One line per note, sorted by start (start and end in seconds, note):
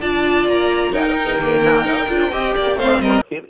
0.00 0.47 D4
0.00 0.93 F4
0.00 0.92 D5
0.00 0.47 A5
0.47 0.91 A#3
0.47 0.94 A#5
0.91 1.37 D#4
0.91 1.39 D#4
0.91 2.30 A#4
0.91 2.78 G5
1.38 1.83 D#3
1.38 1.84 A#3
1.83 2.06 D#4
1.83 2.07 D#4
2.08 2.31 D4
2.08 2.31 F4
2.30 2.54 C4
2.30 2.78 G4
2.30 2.53 D#5
2.55 2.76 A#3
2.55 2.77 D5
2.76 2.99 A3
2.76 3.22 C4
2.76 3.00 C5
2.76 3.01 F5
2.99 3.22 G3
2.99 3.22 A#4
2.99 3.22 D#5